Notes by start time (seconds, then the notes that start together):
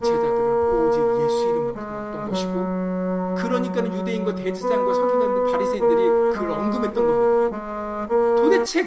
0.01 A#3
1.75 G#3
2.29 F#3
4.60 B3
5.78 A#3
6.34 G#3
6.94 A#3
7.50 G#3
8.08 A#3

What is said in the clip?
제자들은 오직 예수 이름만 불렀던 것이고 그러니까는 유대인과 대지상과 서기관 바리새인들이 그걸 언급했던 겁니다. 도대체